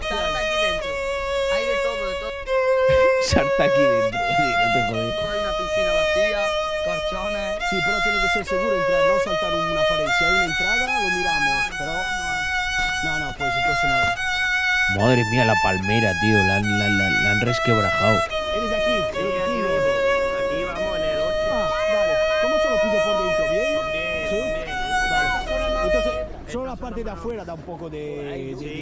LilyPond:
\new Staff \with { instrumentName = "violin" } { \time 4/4 \tempo 4 = 73 dis''4 cis''2 c''4 | cis''4 f''4 dis''2~ | dis''4~ dis''16 f''4 cis''4 dis''8.~ | dis''16 f''8 fis''8 gis''4 fis''4.~ fis''16~ |
fis''16 f''4 fis''4 a''4 gis''8.~ | gis''16 fis''4 e''4 dis''4 cis''8.~ | cis''4~ cis''16 dis''2~ dis''8.~ | dis''2 fis''4 dis''4 | }